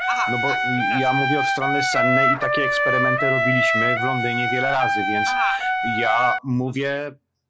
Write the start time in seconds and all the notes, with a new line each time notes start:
0.00 F#5
0.79 G5
1.61 F#5
1.95 E5
2.40 D5
3.18 E5
3.96 F#5
4.79 G5
5.59 F#5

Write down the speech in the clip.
Aha, no bo tak, ja mówię od strony sennej i takie eksperymenty robiliśmy w Londynie wiele razy, więc Aha. ja mówię